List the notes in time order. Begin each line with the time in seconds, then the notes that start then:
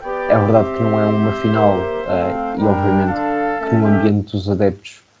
0.00 B3 G4 D5 G5
0.53 C4 C5 E5
1.54 A#3
2.06 A3 C4 F5
2.57 G3 D4 A#4 G5
3.06 D3 A4 F5
3.58 A3 C#4 E5
3.83 G4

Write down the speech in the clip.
É verdade que não é uma final, uh, e obviamente que no ambiente dos adeptos,